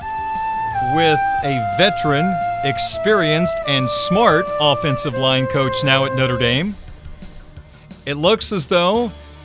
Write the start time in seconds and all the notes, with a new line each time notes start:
0.00 A5
0.73 G5
1.42 F5
2.91 E5
3.63 D5
5.12 C5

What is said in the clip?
with a veteran, experienced, and smart offensive line coach now at Notre Dame, it looks as though